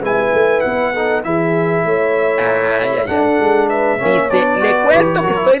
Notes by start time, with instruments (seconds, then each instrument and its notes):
0.00 tuba G#3, trombone E4, horn B4, trumpet G#5
0.32 tuba A3
0.60 tuba B3, trumpet F#5
0.93 trombone D#4, horn A4
1.24 tuba E3, trombone E4, horn G#4, trumpet E5
1.84 tuba A3, horn C#5
3.06 tuba D4, trombone D4, horn A4, trumpet F#5
3.39 tuba G#3
3.69 horn B4, trumpet E5
3.97 tuba A#3, trombone C#4, horn C#5
4.30 tuba B3, trombone D4, trumpet D5
4.60 trombone F#4, horn B4
4.92 tuba E3, trombone G4, trumpet C#5
5.18 tuba F#3, trombone F#4, horn A#4
5.36 trombone E4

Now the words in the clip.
no. Ay, ay, ay. Dice: Le cuento que estoy